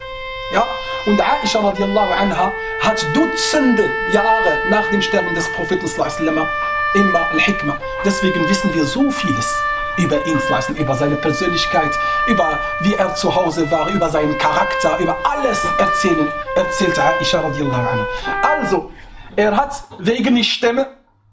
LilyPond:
\new Staff \with { instrumentName = "oboe" } { \time 4/4 \tempo 4 = 102 c''2. b'4 | a'1~ | a'2~ a'16 d''4.~ d''16~ | d''4~ d''16 c''2 d''8.~ |
d''4~ d''16 c''4 d''4.~ d''16~ | d''2. e''4 | c''2 d''2 | c''2 b'4 g'4 | }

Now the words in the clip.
Ja? Und Aisha radiallahu anha hat Dutzende Jahre nach dem Sterben des Propheten wasallam immer Al-Hikmah. Deswegen wissen wir so vieles über ihn leisten, über seine Persönlichkeit, über wie er zu Hause war, über seinen Charakter, über alles erzählen, erzählt Aisha radiallahu anha. Also, er hat wegen der Stämme